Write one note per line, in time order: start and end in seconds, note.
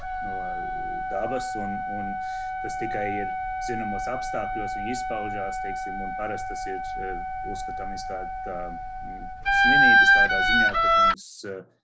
0.00 9.43 F#5
9.45 10.29 G5
10.29 10.71 F#5
10.73 11.14 E5